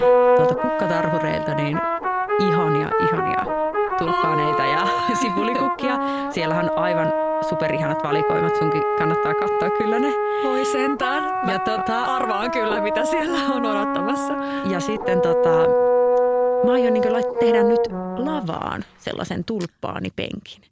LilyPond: \new Staff \with { instrumentName = "trombone" } { \time 4/4 \tempo 4 = 104 b4 dis'2 e'8 fis'8 | gis'4 a'8 fis'8 dis'8 gis'16 fis'16 f'4~ | f'2 cis'4 dis'4~ | dis'2 gis'2~ |
gis'2. fis'4~ | fis'4. e'8 dis'4 cis'4~ | cis'2 b2~ | b2 ais4 fis4 | }